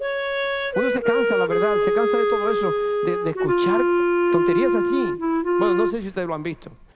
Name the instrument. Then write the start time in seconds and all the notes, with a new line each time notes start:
clarinet
0.00 C#5
0.73 B4
1.01 A#4
1.48 G#4
3.34 F#4
3.47 F4
5.18 E4
5.43 F4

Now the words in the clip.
Uno se cansa, la verdad, se cansa de todo eso, de, de escuchar tonterías así. Bueno, no sé si ustedes lo han visto.